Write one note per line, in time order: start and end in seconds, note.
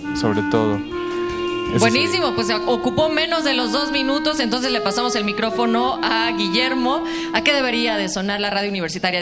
0.00 0.88 D4
0.88 3.28 F4
3.29 4.61 D#4
4.61 5.46 G#4
5.46 5.90 F#4
5.92 7.66 E4
7.66 8.10 D#4